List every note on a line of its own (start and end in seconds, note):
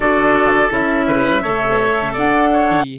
0.00 0.70 D4
0.00 0.69 F#4
0.00 1.05 A4
0.00 0.71 D5
0.69 1.43 C#4
0.69 1.41 E4
0.69 2.15 E5
1.07 1.42 B4
1.42 2.14 A3
1.42 2.84 A4
1.42 2.12 C#5
2.12 2.84 D4
2.12 2.48 D5
2.12 2.84 F#5
2.52 2.84 C#5